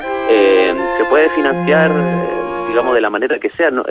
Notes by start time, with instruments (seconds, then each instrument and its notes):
0.00 cello E4, saxophone G4 C5, trumpet G5
0.74 saxophone F4, cello F4, trumpet A5
1.11 trumpet G#5
1.51 cello F3
2.24 cello A#3, saxophone C#5